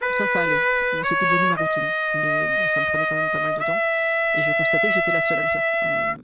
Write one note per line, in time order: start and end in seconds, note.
0.01 1.03 B4
1.03 1.54 C#5
1.56 3.59 D#5
3.59 6.16 E5